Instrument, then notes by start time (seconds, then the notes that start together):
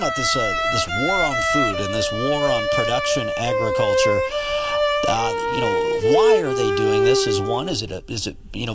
violin
0.00 E5
0.88 F5
1.30 E5
1.72 D5
3.44 C5
4.30 D5
5.17 A#4
6.01 A4
6.44 G4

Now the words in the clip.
about this uh, this war on food and this war on production agriculture. Uh, you know, why are they doing this? Is one is it a, is it you know